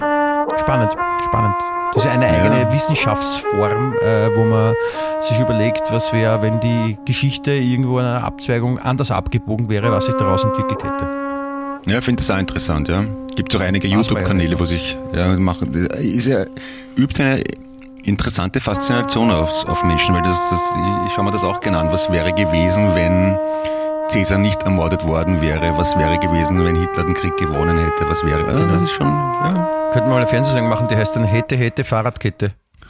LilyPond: \new Staff \with { instrumentName = "trombone" } { \time 4/4 \tempo 4 = 61 d'8 dis'8 f'4 dis'4 cis'8 gis'8 | ais'4 dis'2 cis'4~ | cis'2 c'4 cis'4 | c'1~ |
c'2. cis'8 dis'8 | f'2 dis'2~ | dis'2 d'4 g'4 | gis'4 g'8 f'8 dis'2 | }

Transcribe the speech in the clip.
spannend, spannend. Das ist ja eine eigene Ja. Wissenschaftsform, äh, wo man sich überlegt, was wäre, wenn die Geschichte irgendwo in einer Abzweigung anders abgebogen wäre, was sich daraus entwickelt hätte. Ja, ich finde das auch interessant, ja. Gibt auch einige YouTube-Kanäle, wo sich ja, machen. Ist ja, übt eine interessante Faszination auf, auf Menschen, weil das, das, ich schaue mir das auch gerne an. Was wäre gewesen, wenn Cäsar nicht ermordet worden wäre? Was wäre gewesen, wenn Hitler den Krieg gewonnen hätte? Was wäre? Ah, Das ist schon, ja. Könnten wir mal eine Fernsehsendung machen, die heißt dann Hätte, Hätte, Fahrradkette.